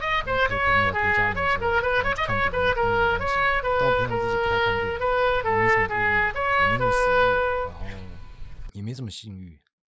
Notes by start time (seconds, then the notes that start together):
0.00 D#5
0.26 C5
0.49 C#5
0.93 G#4
1.35 C#5
1.61 A#4
1.82 B4
2.03 C#5
2.17 D#5
2.27 C#5
2.52 B4
2.75 A#4
3.19 C#5
3.63 B4
4.09 A#4
5.00 B4
5.43 A4
5.89 G#4
6.34 C#5
6.79 B4